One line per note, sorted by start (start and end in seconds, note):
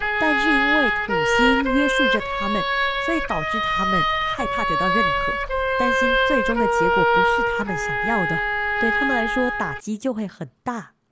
0.00 1.09 G#4
1.09 1.63 A#4
1.65 2.19 C5
2.19 3.28 C#5
3.29 4.37 D#5
4.37 5.46 C#5
5.48 6.55 C5
6.55 7.64 A#4
7.66 9.80 G#4